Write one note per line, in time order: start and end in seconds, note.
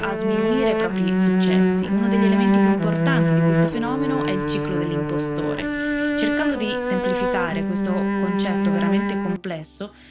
0.00 0.89 A3
0.89 1.83 F#3
1.87 2.78 G3
2.78 3.72 E3
3.72 5.59 D3
5.60 6.53 D4
6.53 7.47 B3
7.50 9.36 G3